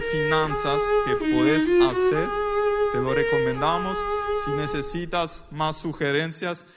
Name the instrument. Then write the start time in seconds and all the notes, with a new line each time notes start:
viola
0.00 A#4
0.49 G#4
1.20 D#4
1.66 F4
1.91 F#4
2.14 G#4
3.07 A#4
3.55 G#4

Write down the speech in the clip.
finanzas que puedes hacer, te lo recomendamos. Si necesitas más sugerencias,